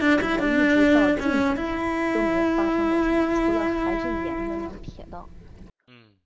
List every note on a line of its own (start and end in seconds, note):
0.00 0.19 D4
0.21 0.39 E4
0.39 1.17 D4
1.19 1.56 C#4
1.56 4.68 E4